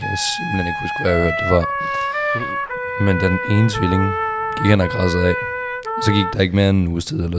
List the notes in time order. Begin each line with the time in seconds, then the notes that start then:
0.00 G#5
1.06 E5
1.60 C#5
2.13 D5
2.39 C#5
2.69 B4
3.73 A4
4.80 B4
5.85 A4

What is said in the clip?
kan simpelthen ikke huske, hvad jeg hørte det fra. Men den ene tvilling gik hen og krassede af. Så gik der ikke mere end en uges tid eller